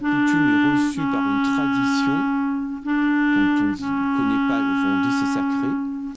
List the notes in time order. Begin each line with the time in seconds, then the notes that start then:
0.00 D4
0.93 C#4
2.82 D4
3.78 C#4